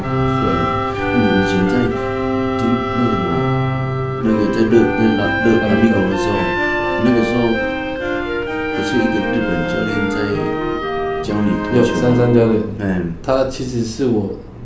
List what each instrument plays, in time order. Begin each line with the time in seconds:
0.00 double bass C3, clarinet C4 G4, oboe E5
0.50 double bass C4
0.94 double bass B3, clarinet D4, oboe G5
1.65 oboe F5
1.90 clarinet C4, double bass C4, oboe E5
3.32 double bass C3
4.23 double bass C4, clarinet E4, oboe C5
4.71 double bass B3, clarinet D4, oboe G5
5.18 double bass C4, clarinet E4 C5
5.39 double bass D4, clarinet F4
5.65 double bass E4, clarinet G4
5.88 double bass C4, clarinet E4
6.09 double bass F4, clarinet F4, oboe A5
6.34 double bass E4
6.55 double bass D4, clarinet D5
6.83 double bass C4
7.05 double bass A#3, oboe G5
7.51 double bass C4, clarinet D#4 C5
7.98 double bass D4, clarinet F4, oboe F5
8.25 clarinet A#4
8.46 double bass D#4, clarinet D#4, oboe G5
8.71 double bass D4
8.93 double bass C4, clarinet C5
9.18 double bass A#3
9.40 double bass G#3, oboe F5
9.64 double bass F3
9.86 double bass A#3, clarinet D4 A#4
10.10 clarinet G#4
10.33 double bass D#3, clarinet D#4, oboe D#5
10.57 clarinet F4
10.79 clarinet A#3 G4
11.26 clarinet G#3 D#4, double bass G#3, oboe C5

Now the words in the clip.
对啊，那你以前在听那个什么，那个在热在拉热拉米狗的时候。那个时候，不是有一个日本教练在教你投球吗？三三教练，嗯，他其实是我，